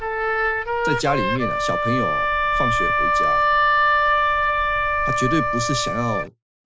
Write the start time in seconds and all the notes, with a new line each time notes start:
0.00 A4
0.65 A#4
1.04 C5
1.38 D5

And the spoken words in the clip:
在家里面啊，小朋友放学回家。他绝对不是想要